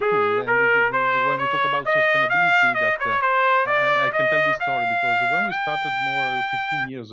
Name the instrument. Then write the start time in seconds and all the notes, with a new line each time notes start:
trumpet
0.00 G#4
0.46 A#4
0.92 C5
1.37 C#5
1.85 D#5
2.29 F5
2.74 D#5
2.99 C#5
3.21 C5
3.66 D5
4.12 D#5
4.59 F5
5.50 G5